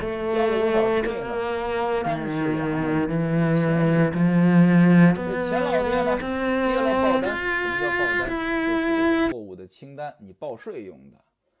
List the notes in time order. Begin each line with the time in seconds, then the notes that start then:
0.00 A3
1.05 A#3
2.05 D#3
3.08 E3
4.13 F3
5.15 B3
6.21 C4
7.23 F4
8.27 E4